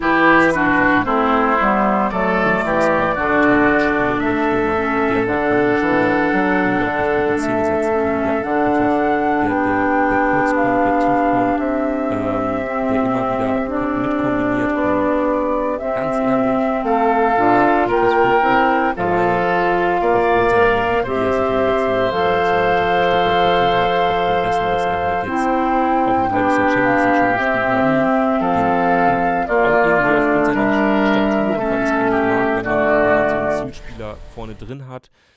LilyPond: <<
  \new Staff \with { instrumentName = "flute" } { \time 4/4 \tempo 4 = 57 b'4 c''4 d''2 | e''4 fis''2 e''4 | fis''4 g''4 f''4 e''4~ | e''4 d''2 e''4 |
f''4 g''4 f''2 | e''4 f''2. | g''4. f''8 e''4 f''4 | d''4 e''2 d''4 | }
  \new Staff \with { instrumentName = "oboe" } { \time 4/4 g'8 fis'8 e'4 a'8 g'8 fis'4 | a'1~ | a'4 g'2.~ | g'1 |
a'4 ais'4 a'4 d''4 | c''1~ | c''4 g'2 a'4 | f'4 ais'4 a'8 g'8 fis'4 | }
  \new Staff \with { instrumentName = "clarinet" } { \time 4/4 e'8 d'8 c'8 b8 a4 d'4~ | d'8 cis'8 d'2~ d'8 cis'8 | d'1 | c'4 d'2 c'4~ |
c'8 f'4 e'8 f'4. ais'8 | g'4 a'2. | e'4 d'4 c'2 | ais8 d'4. cis'4 a4 | }
  \new Staff \with { instrumentName = "bassoon" } { \time 4/4 e4 a8 g8 fis8 e8 d4 | a4 d8 e8 fis8 d8 a4 | d4 b2 c'4~ | c'2 b4 c'4 |
a8 d'8 ais8 c'8 f4 ais4 | c'4 f2. | c'4 b4 c'4 f4 | ais8 a8 g4 a4 d4 | }
>>